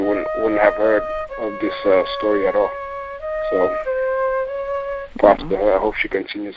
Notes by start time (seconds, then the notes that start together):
0.00 D#5
1.28 C#5
3.19 D#5
3.85 C5
4.46 C#5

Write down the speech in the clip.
wouldn't wouldn't have heard of this uh, story at all. So, props to her. I hope she continues